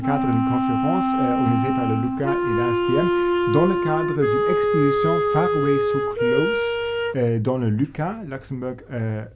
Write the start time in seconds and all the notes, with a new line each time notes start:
0.00 C4
2.23 F4
4.19 G#4
6.16 A#4